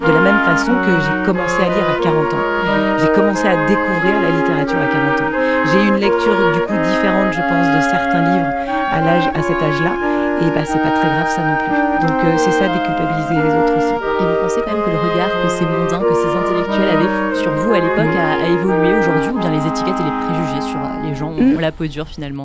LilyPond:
<<
  \new Staff \with { instrumentName = "flute" } { \time 4/4 \tempo 4 = 90 ais'2 cis''8 dis''8 cis''4 | dis''4 c''4 gis'4 ais'4 | c''4 cis''4 dis''4 f''4~ | f''4 g''4 gis''2 |
g''2. f''4~ | f''4 dis''2. | d''4 dis''8 cis''8 c''4 ais'4~ | ais'4 gis'2. | }
  \new Staff \with { instrumentName = "oboe" } { \time 4/4 f'4 fis'4 gis'8 b'8 ais'4~ | ais'4 gis'2 g'4 | gis'4 ais'4 gis'2~ | gis'4 cis''8 c''8 cis''4 ais'4~ |
ais'2 c''2 | ais'2 c''2 | ais'2~ ais'8 gis'4. | g'4 dis'2. | }
  \new Staff \with { instrumentName = "clarinet" } { \time 4/4 cis'4. dis'8 f'2 | dis'2 f'4 dis'4~ | dis'4 f'4 dis'4 cis'4~ | cis'4 dis'16 cis'16 dis'8 f'2 |
dis'1 | d'4 g'4 gis'4. g'8 | f'4 dis'4. f'16 fis'16 f'4 | dis'8 cis'8 c'2. | }
  \new Staff \with { instrumentName = "bassoon" } { \time 4/4 ais8 gis8 fis4 f4 ais8 gis8 | g8 dis8 gis4 cis'2 | c'4 ais4 c'4 cis'4~ | cis'2 cis4 d'4 |
dis'4. d'8 c'8 ais8 gis4 | ais4 dis4 gis4 f4 | ais8 gis8 g4 gis4 cis4 | dis4 gis2. | }
>>